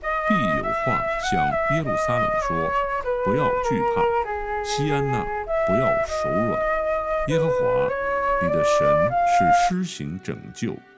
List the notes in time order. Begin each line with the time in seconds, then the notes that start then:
0.02 D#5
0.62 E5
1.22 F#5
1.51 E5
1.85 D#5
2.41 C#5
3.04 B4
3.63 A#4
4.24 G#4
5.46 E5
6.07 D#5
7.29 B4
7.88 C#5
8.48 D5
9.09 F5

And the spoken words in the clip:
必有话向耶路撒冷说：不要惧怕，西安呐，不要手软。耶和华。你的神是施行拯救、